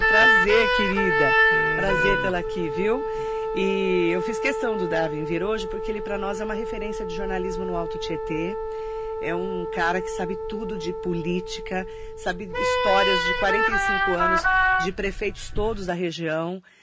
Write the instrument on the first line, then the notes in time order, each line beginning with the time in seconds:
oboe
0.00 A4
0.48 B4
0.95 A4
1.87 B4
2.33 A4
12.53 B4
13.47 A4
13.71 G4
14.18 E4
14.43 F#4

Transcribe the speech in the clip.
Prazer, querida. Prazer tê-la aqui, viu? E eu fiz questão do Darwin vir hoje, porque ele para nós é uma referência de jornalismo no Alto Tietê. É um cara que sabe tudo de política, sabe histórias de 45 anos de prefeitos todos da região.